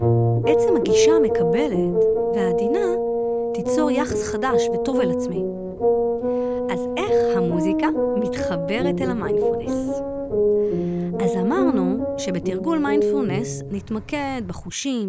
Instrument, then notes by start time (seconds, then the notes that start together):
tuba
0.00 A#2
0.43 A#3
0.87 A3
1.28 A#3
1.73 F3
1.92 A3
2.15 A#3
3.64 B3
4.09 G#3
4.48 A#3
4.91 B3
5.33 F#3
5.80 A#3
6.20 B3
7.06 A#3
7.50 D#4
7.95 B3
8.36 C#4
8.79 F3
9.00 F#3
9.23 G#3
9.41 A#3
9.65 C4
9.86 C#4
10.30 G#3
10.70 F3
11.13 A#3
11.56 C4
11.98 C#4
12.43 F#3
12.85 G#3
13.27 C#3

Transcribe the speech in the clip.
עצם הגישה המקבלת והעדינה תיצור יחס חדש וטוב אל עצמי. אז איך המוזיקה מתחברת אל המיינדפולנס? אז אמרנו שבתרגול מיינדפולנס נתמקד בחושים,